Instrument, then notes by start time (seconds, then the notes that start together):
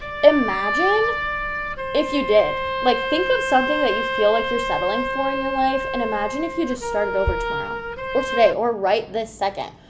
oboe
0.00 D5
1.77 C5
6.80 A#4
7.96 C5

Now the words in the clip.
Imagine if you did. Like, think of something that you feel like you're settling for in your life, and imagine if you just started over tomorrow, or today, or right this second.